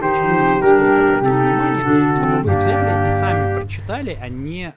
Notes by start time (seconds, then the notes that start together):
0.00 D#3 D#4 G4 C5
0.28 F3
0.61 G3 D4 A#4
1.20 C3 D#4 A4
1.80 D3 D4 F#4
2.15 C4
2.44 G2 A#3 D4 G4